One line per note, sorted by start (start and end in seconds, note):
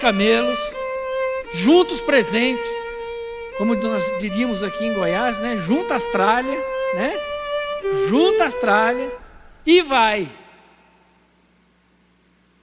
0.00 0.71 D5
0.73 1.43 C5
1.44 3.52 A#4
3.52 4.22 C5
4.28 5.67 D5
5.67 6.37 A#4
6.40 7.10 C5
7.11 7.82 D5
7.82 8.14 G4
8.14 8.49 A4
8.49 9.20 B4